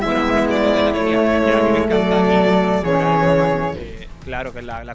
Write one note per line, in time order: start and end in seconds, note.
0.00 0.95 G#3
0.00 0.95 B3
0.00 1.88 E4
0.00 0.47 E5
0.50 0.93 D5
0.93 1.41 A3
0.93 2.82 A3
0.93 1.87 C#5
1.44 1.88 G#3
1.88 2.81 F#3
1.88 2.81 A4
1.88 2.84 D5
2.81 3.75 E3
2.81 3.76 C#4
2.81 3.75 G#4
2.81 3.78 C#5